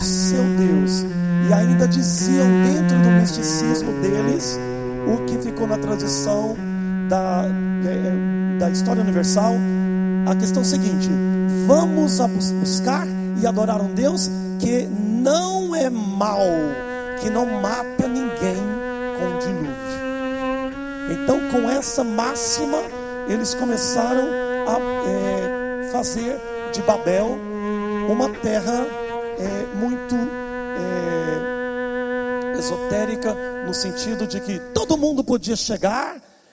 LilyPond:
\new Staff \with { instrumentName = "cello" } { \time 4/4 \tempo 4 = 55 fis4 f4 fis8 f8 dis8 cis8 | b,4 cis4 fis2~ | fis1~ | fis2. b4~ |
b8 ais8 b4 c'4 cis'4 | ais4 b2. | ais4 gis4 ais4 b4~ | b1 | }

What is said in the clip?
seu Deus. E ainda diziam dentro do misticismo deles o que ficou na tradição da, é, é, da história universal, a questão seguinte: vamos buscar e adorar um Deus que não é mau, que não mata ninguém com dilúvio. Então, com essa máxima, eles começaram a é, fazer de Babel uma terra é, muito é, esotérica, no sentido de que todo mundo podia chegar